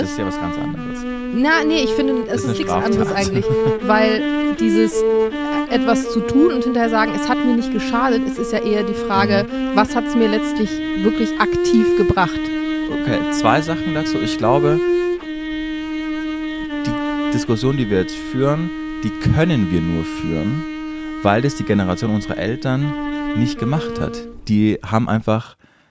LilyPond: \new Staff \with { instrumentName = "viola" } { \time 4/4 \tempo 4 = 79 d'4 b4 a4 g4~ | g8 a8 b8 d'8 e'8 a8 d'8 c'8 | ais4 d'4 c'4 ais4~ | ais8 c'8 d'4 dis'4 f'4 |
dis'4 d'4 dis'4 f'4 | dis'2 d'4 dis'4~ | dis'1~ | dis'2 d'4 ais4 | }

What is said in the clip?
das ist ja was ganz anderes. Na, nee, ich finde, es ist ist, nichts anderes eigentlich, weil dieses äh, etwas zu tun und hinterher sagen, es hat mir nicht geschadet, es ist ja eher die Frage, Mhm. was hat es mir letztlich wirklich aktiv gebracht? Okay, zwei Sachen dazu. Ich glaube, die Diskussion, die wir jetzt führen, die können wir nur führen, weil das die Generation unserer Eltern nicht gemacht hat. Die haben einfach,